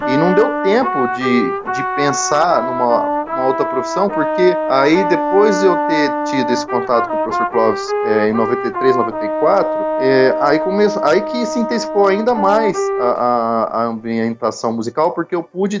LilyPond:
\new Staff \with { instrumentName = "trombone" } { \time 4/4 \tempo 4 = 146 d'2 fis'4 g'4 | fis'2 e'4 d'4 | e'2 dis'2 | d'1~ |
d'16 g'8 f'8 dis'8 f'8 g'4 gis'8.~ | gis'16 g'4 f'4 dis'4.~ dis'16~ | dis'1~ | dis'2 d'4 g'4 | }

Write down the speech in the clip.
E não deu tempo de, de pensar numa uma outra profissão, porque aí depois de eu ter tido esse contato com o professor Clóvis é, em 93, 94, é, aí, começou, aí que se intensificou ainda mais a, a, a, ambientação musical, porque eu pude